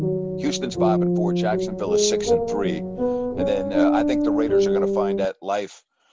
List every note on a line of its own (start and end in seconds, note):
0.00 0.75 F#3
0.75 1.50 F3
1.50 1.85 F#3
1.85 2.23 G#3
2.26 2.62 A#3
2.62 2.98 F#3
2.98 3.35 B3
3.37 3.72 C#4
3.72 4.47 D4
4.48 5.23 G3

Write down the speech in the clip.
Houston's five and four. Jacksonville is six and three. And then uh, I think the Raiders are going to find that life